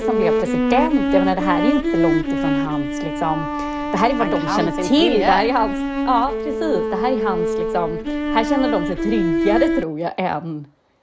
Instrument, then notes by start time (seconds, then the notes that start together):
viola
0.00 A3
0.45 B3
0.90 C#4
1.38 D4
1.83 E4
2.23 C#4
2.69 D4
5.37 C#4
6.27 A3
8.05 D4
8.97 E4